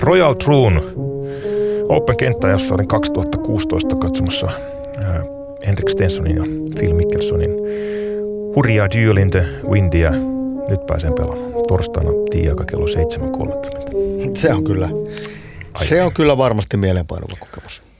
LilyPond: \new Staff \with { instrumentName = "tuba" } { \time 4/4 \tempo 4 = 125 fis2 cis4 gis4 | ais4 c'4 d'4 dis'4 | c'4 cis'2. | g4 dis4 gis2~ |
gis2 cis'4 cis4 | cis'4 c'4 cis'4 b4 | ais4 gis4 fis8 gis8 ais8 c'8 | cis'4 g4 dis4 gis4 | }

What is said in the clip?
Royal Troon Open-kenttä, jossa olin 2016 katsomassa Henrik Stensonin ja Phil Mickelsonin hurjaa duelintä Windia. Nyt pääsen pelaamaan. Torstaina tiiaka kello 7.30. Se on kyllä, Ai se on kyllä varmasti mielenpainuva kokemus.